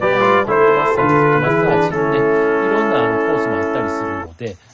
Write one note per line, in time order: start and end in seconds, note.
0.00 0.46 G3
0.00 0.20 G4
0.00 0.47 B4
0.00 0.48 D5
0.20 0.44 F4
0.46 0.94 A3
0.46 0.94 E4
0.46 1.43 A4
0.46 0.97 C5
0.96 1.45 D3
0.96 1.42 F4
0.96 1.90 B4
1.42 1.90 E3
1.42 1.66 E4
1.42 1.90 G#4
1.69 1.92 D4
1.90 4.26 A3
1.90 4.26 C#4
1.90 4.26 E4
1.90 4.26 A4